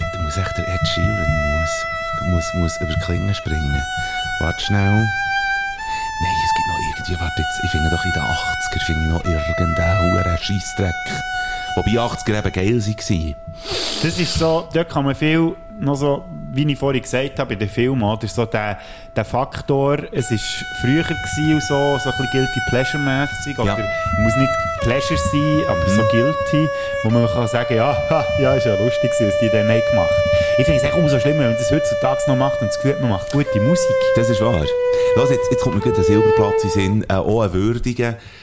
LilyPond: \new Staff \with { instrumentName = "violin" } { \time 4/4 \tempo 4 = 52 e''2. fis''4 | g''4 a''4 fis''2 | e''4 fis''2 e''4~ | e''1~ |
e''4. fis''2~ fis''8~ | fis''8 e''4 cis''2 d''8~ | d''1~ | d''4 c''4 b'4 a'4 | }